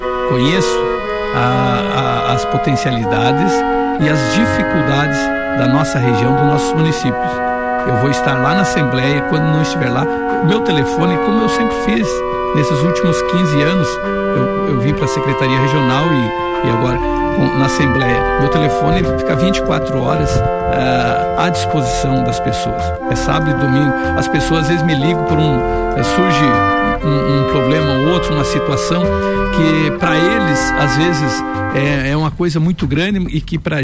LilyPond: <<
  \new Staff \with { instrumentName = "flute" } { \time 4/4 \tempo 4 = 60 dis''2 f''4 fis''4 | dis''4 e''4 fis''4 dis''4~ | dis''4 cis''4 fis''2 | d''2. ais''4 |
a''2 g''8 f''8 e''4 | f''2. g''4~ | g''4 f''2 dis''4 | d''2 c''2 | }
  \new Staff \with { instrumentName = "oboe" } { \time 4/4 b'2. ais'4 | gis'2 fis'2~ | fis'2. cis''4 | b'2. c''4~ |
c''4 d''2 c''4~ | c''1~ | c''2 d''4 c''4~ | c''4 b'4 g'2 | }
  \new Staff \with { instrumentName = "clarinet" } { \time 4/4 fis'4 gis'2 cis'4 | dis'4 cis'2 b4~ | b4 cis'2. | fis'2 g'2 |
f'2 g'2 | a'2. e'4~ | e'4 f'4 d'4 g'4 | gis'4 g'8 f'8 dis'2 | }
  \new Staff \with { instrumentName = "bassoon" } { \time 4/4 b8 ais8 gis8 g8 gis4 ais4 | c'4 cis'4 ais4 b4~ | b2 ais2 | b2 g4 e'4 |
f'8 e'8 d'8 c'8 b4 c'4 | f2. c'4~ | c'4 a4 b4 c'4 | f4 g4 c'2 | }
>>